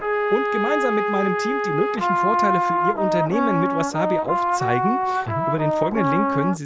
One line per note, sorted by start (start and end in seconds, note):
0.00 1.98 G#4
2.00 2.96 F4
2.96 3.29 D#4
3.29 3.93 C#4
3.93 4.26 D#4
4.28 4.60 F4
4.60 5.26 F#4
5.27 5.58 E4
5.58 5.91 D#4
5.94 6.57 C#4